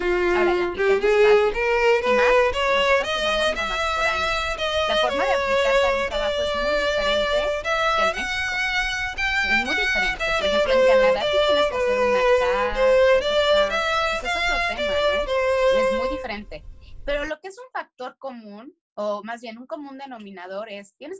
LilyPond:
\new Staff \with { instrumentName = "violin" } { \time 4/4 \tempo 4 = 118 f'4. g'8 gis'4 ais'4 | b'4 cis''4 dis''4 e''4~ | e''4 dis''4 cis''2 | d''2. e''4 |
fis''2 g''4 fis''4 | e''8 d''8 c''4 d''4 b'4~ | b'4 c''4 d''4 e''4 | f''4 d''4 c''2 | }